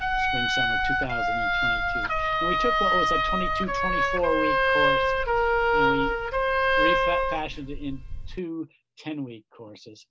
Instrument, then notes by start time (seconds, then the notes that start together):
oboe
0.00 F#5
1.08 F5
2.08 D#5
3.67 C#5
4.22 C5
5.26 A#4
6.32 C5